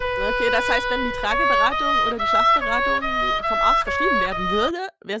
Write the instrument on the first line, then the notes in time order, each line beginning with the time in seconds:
oboe
0.00 B4
1.29 C#5
1.70 D#5
2.18 E5
2.60 C#5
3.01 D#5
3.42 E5
3.85 C#5
4.31 D#5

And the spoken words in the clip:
Okay, das heißt, wenn die Trageberatung oder die Schlafberatung vom Arzt verschrieben werden würde, wäre